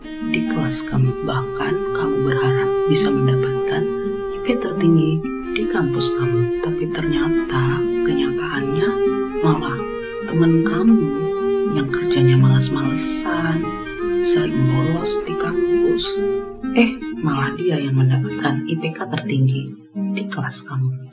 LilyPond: \new Staff \with { instrumentName = "viola" } { \time 4/4 \tempo 4 = 116 dis'2 g'2~ | g'1~ | g'2~ g'8 f'4.~ | f'4. e'4 f'4.~ |
f'8 g'4. gis'8 ais'4.~ | ais'4 g'2 f'4 | dis'2. f'4 | dis'4 gis'8 g'8 f'4 g'4 | }